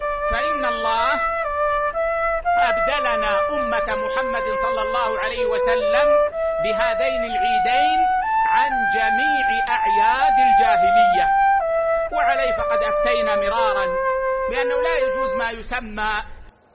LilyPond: \new Staff \with { instrumentName = "flute" } { \time 4/4 \tempo 4 = 124 d''2 e''4 d''4 | e''4 f''8 e''8 d''2 | c''2. b'4 | d''4 e''2 fis''4~ |
fis''4 a''4 g''2 | a''4 g''4 f''4 g''4 | e''4 f''8 e''8 d''2 | c''2 b'4 c''4 | }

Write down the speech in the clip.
فإن الله ابدلنا أمة محمد صلى الله عليه وسلم بهذين العيدين عن جميع أعياد الجاهلية. وعليه فقد أفتينا مرارا بأنه لا يجوز ما يسمى